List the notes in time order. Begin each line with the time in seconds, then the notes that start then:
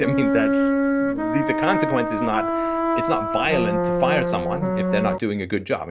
0.00 C#4
1.16 D#4
2.31 E4
3.48 F3
4.59 F#3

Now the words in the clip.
I mean, that's these are consequences, not it's not violent to fire someone if they're not doing a good job.